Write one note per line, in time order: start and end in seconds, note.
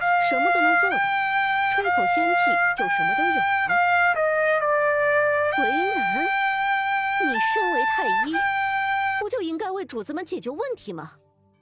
0.00 0.90 F5
0.90 1.83 G5
1.84 2.76 F5
2.77 3.68 G5
3.68 4.15 F5
4.15 4.60 D#5
4.60 5.52 D5
5.52 7.34 G5
7.34 8.26 A5
8.32 9.22 G5